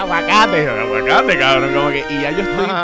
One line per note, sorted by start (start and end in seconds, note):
0.00 0.65 B3
0.00 0.68 D4
0.00 0.64 D5
0.00 0.33 G5
0.33 0.65 F5
0.64 1.32 C4
0.64 1.32 G4
0.64 1.62 C5
0.64 1.31 D#5
1.31 1.97 D4
1.31 1.97 F4
1.31 1.96 F5
1.66 2.62 A#4
1.97 2.30 D#4
1.97 2.29 D#4
1.97 2.29 G5
2.29 2.61 D4
2.29 2.62 F4
2.29 2.62 F5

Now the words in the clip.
aguacate, yo, aguacate, cabrón, como que, y ya yo estoy